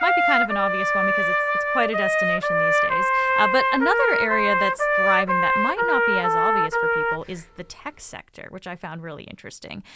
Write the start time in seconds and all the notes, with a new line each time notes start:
0.00 F5
0.49 D5
1.92 D#5
2.41 D5
2.89 C5
3.80 A#4
4.29 C5
4.79 D5
5.27 C5
5.77 A#4
6.23 A4
6.72 A#4